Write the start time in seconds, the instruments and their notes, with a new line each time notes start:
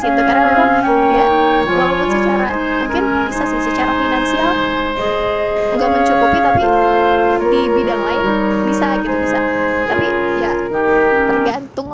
0.00 bassoon C#4, clarinet C#4, oboe G#4, flute F5
0.42 bassoon C4
0.81 bassoon A#3, oboe C#5, flute G5
1.26 clarinet D#4
1.65 bassoon F3, clarinet F4, flute G#5
2.07 bassoon G3
2.48 bassoon G#3, clarinet D#4, oboe C5
2.87 clarinet C#4, oboe A#4
3.30 clarinet D#4, oboe C5
4.95 clarinet G#4, flute D#5
5.76 bassoon C#4, oboe C#5, flute F5
6.58 bassoon A3, clarinet F4, oboe C5
7.39 bassoon A#3, oboe A#4, flute C#5
7.81 bassoon G#3
8.22 bassoon G3, clarinet D#4
9.04 bassoon G#3, oboe G#4, flute C5
9.86 bassoon C#3, clarinet F4, flute A#4
10.69 bassoon D#3, clarinet D#4, oboe G4
11.11 clarinet C#4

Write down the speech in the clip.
situ. Karena memang dia walaupun secara mungkin bisa sih secara finansial nggak mencukupi tapi di bidang lain bisa gitu bisa. Tapi ya tergantung